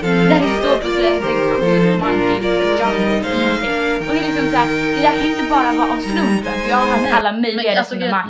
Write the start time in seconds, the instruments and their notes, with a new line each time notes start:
0.00 cello F3, viola C4, violin A4 F5
0.39 cello G3, viola G4, violin A#4 D#5
0.60 cello A3, violin C5
0.80 cello A#3, viola F4, violin D5
1.03 violin A#4
1.20 cello D#3, viola G4, violin C5
1.60 cello F3, viola F4, violin A4
1.82 viola D#4
1.99 viola D4, violin A#4
2.05 cello A#2, violin F4
2.39 cello A#3, viola F4, violin A#4 D5
2.62 cello G#3
2.83 cello G3, viola D#4, violin D#5
3.22 cello G#3, violin C5 F5
3.60 cello A#3, viola D4, violin A#4
3.99 cello D#3, viola D#4, violin G5
5.23 cello D#4
6.01 cello G3, violin A#5
6.42 cello G#3, violin C5 G#5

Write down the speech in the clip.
där det står på tröjan the coolest monkey in the jungle eller Mm. någonting. Och det är liksom så här, det där kan inte bara vara av slumpen för jag har hört Nej, alla möjliga Men alltså, resonemang.